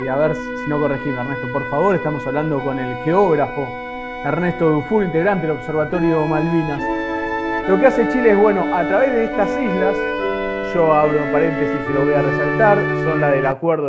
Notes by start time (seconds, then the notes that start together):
0.00 B3 D#4 B4
2.57 F#5
5.92 E4 G#5
6.78 C#4 A4 A5
7.62 D4 F#5
8.93 C#4
9.31 B3 B4
9.75 A3
10.17 G3 E5
11.01 A3 C#4 A4
11.84 D3 F#4 D5